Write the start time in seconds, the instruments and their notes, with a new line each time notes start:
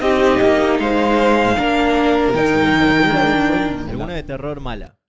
0.00 cello C4, viola D#4, violin G4 D#5
0.40 cello A#3
0.79 cello G#3, violin C5 F5
1.56 cello A#3, viola D4, violin A#4
2.33 cello D#3, viola D#4, violin G5
3.09 viola D4